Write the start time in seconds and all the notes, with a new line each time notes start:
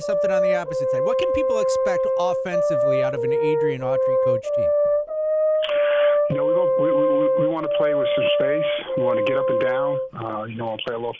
0.00 D5
0.64 C5
2.50 D5
3.13 A#4
3.78 C5
4.43 D5
5.07 D#5
5.68 D5
6.30 C5
7.58 D5
8.86 C5